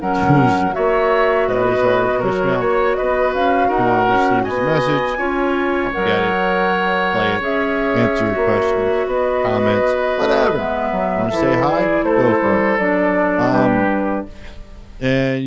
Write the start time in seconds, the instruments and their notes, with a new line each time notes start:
0.00 bassoon F#3, clarinet C#4, oboe A#4, flute F#5
0.71 bassoon A#3, clarinet F#4, oboe C#5, flute E5
1.48 bassoon B3, oboe B4, flute D#5
2.19 bassoon F#3, oboe A#4, flute C#5
2.59 bassoon A#3, oboe C#5
2.95 bassoon B3, oboe B4, flute D#5
3.34 bassoon C#4, flute F5
3.68 bassoon D#4, oboe A#4, flute F#5
4.07 bassoon C#4
4.43 bassoon B3, oboe D#5, flute G#5
5.17 bassoon C#4, clarinet F4, oboe C#5
5.92 bassoon F#3, clarinet A#4, flute F#5
7.39 bassoon C#4, clarinet G#4, flute E5
8.30 clarinet F#4
8.36 bassoon A#3
9.06 bassoon B3, oboe B4, flute D#5
10.17 bassoon A3
10.55 bassoon G#3, clarinet B3, flute E5
10.91 bassoon F#3
11.29 bassoon E3, clarinet E4, oboe A4
11.67 oboe G#4, flute D5
12.02 bassoon A3, oboe A4, flute C5
12.41 bassoon G3
12.77 bassoon F#3, clarinet D4, flute D5
13.50 bassoon G3, oboe G4, flute B4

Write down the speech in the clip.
two zero. That is our voicemail. If you want to just leave us a message, I'll get it, play it, answer your questions, comments, whatever. Want to say hi? Go for it. Um, and